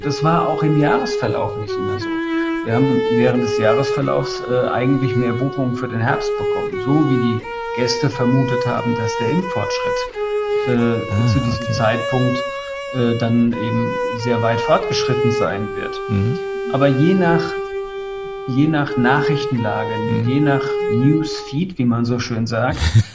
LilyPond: \new Staff \with { instrumentName = "violin" } { \time 4/4 \tempo 4 = 89 gis'2~ gis'8 fis'8 e'4 | a'4 gis'4 fis'2~ | fis'4 gis'4 fis'4 ais'4 | b'4 ais'4 b'4 gis'4 |
cis''1 | b'4 ais'4 gis'4 g'4~ | g'1 | gis'4 ais'4 gis'2 | }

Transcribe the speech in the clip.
Das war auch im Jahresverlauf nicht immer so. Wir haben während des Jahresverlaufs äh, eigentlich mehr Buchungen für den Herbst bekommen, so wie die Gäste vermutet haben, dass der Impffortschritt äh, ah, zu diesem okay. Zeitpunkt äh, dann eben sehr weit fortgeschritten sein wird. Mhm. Aber je nach je nach Nachrichtenlage, mhm. je nach Newsfeed, wie man so schön sagt,